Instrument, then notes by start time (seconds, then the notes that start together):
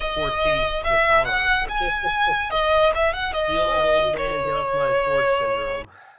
violin
0.00 D#5
0.84 E5
1.25 F#5
1.68 G#5
2.50 D#5
2.94 E5
3.13 F#5
3.33 D#5
4.17 C#5